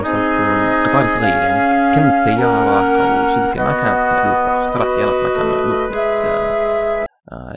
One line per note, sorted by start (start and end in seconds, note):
0.00 1.22 C4
0.00 1.18 D#4
0.00 2.36 G#4
0.00 1.20 D#5
1.20 3.55 C#4
1.20 2.40 C#4
1.20 2.37 F5
2.36 3.54 A#3
2.36 3.54 A#4
2.36 3.55 F#5
3.54 5.31 B3
3.54 4.73 B3
3.54 4.71 F#4
3.54 5.91 D#5
4.71 5.89 F#4
4.71 7.06 B4
5.34 5.88 A3
5.88 7.06 G#3
5.88 7.06 G#4
5.88 7.06 E5